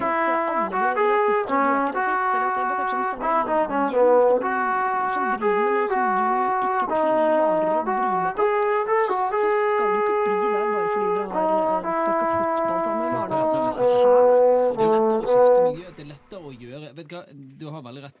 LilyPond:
\new Staff \with { instrumentName = "trombone" } { \time 4/4 \tempo 4 = 122 e'4. fis'8 gis'4 cis'4 | fis'2~ fis'8 e'8 dis'8 cis'8 | b4 fis'2 gis'4 | fis'2 dis'2 |
fis'4 gis'4 a'8 fis'8 gis'4~ | gis'2. dis'4 | e'2. dis'4 | b2 a4 b4 | }